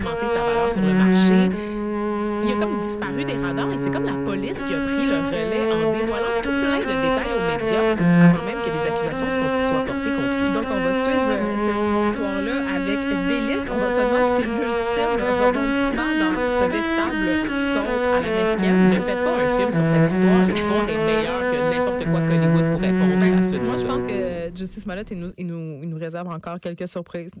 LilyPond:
\new Staff \with { instrumentName = "cello" } { \time 4/4 \tempo 4 = 79 ais4 fis4 gis2 | cis2 cis'4 a4 | ais8 cis'8 c'8 ais8 a8 f8 ais4 | c'4 cis'4 c'4 gis4 |
cis'2 b4 ais4 | b8 cis'8 dis'8 b8 e'8 dis'8 cis'8 b8 | a8 fis8 b4 e8 fis8 gis8 a8 | b4 e4 fis4 b,4 | }